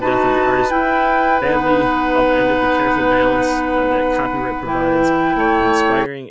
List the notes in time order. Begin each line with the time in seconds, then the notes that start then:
0.00 D#4 F#4 B4 A5
0.69 E4 G5
1.42 B3 D#4 F#5
4.64 E3 E4 G5
5.35 A3 C#5